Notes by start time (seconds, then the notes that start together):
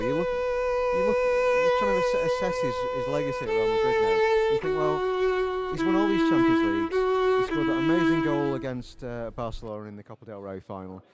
0.00 B4
3.46 A4
4.62 F#4
5.77 E4
6.90 F#4
7.49 E4